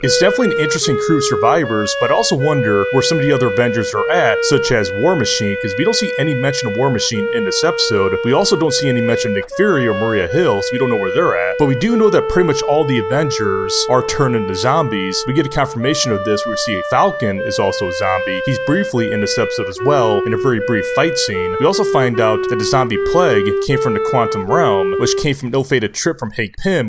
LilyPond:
\new Staff \with { instrumentName = "clarinet" } { \time 4/4 \tempo 4 = 76 b'8 ais'8 gis'4 cis''4 b'4~ | b'4 ais'4 b'2~ | b'4 ais'2 b'4 | cis''4 b'2 a'4~ |
a'1 | d''2 c''2 | b'4 fis'4 b'4 a'8 g'8 | fis'4 g'4 a'4 g'4 | }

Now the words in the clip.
It's definitely an interesting crew of survivors, but I also wonder where some of the other Avengers are at, such as War Machine, because we don't see any mention of War Machine in this episode. We also don't see any mention of Nick Fury or Maria Hill, so we don't know where they're at. But we do know that pretty much all the Avengers are turned into zombies. We get a confirmation of this we see Falcon is also a zombie. He's briefly in this episode as well in a very brief fight scene. We also find out that the zombie plague came from the quantum realm, which came from an ill-fated trip from Hank Pym.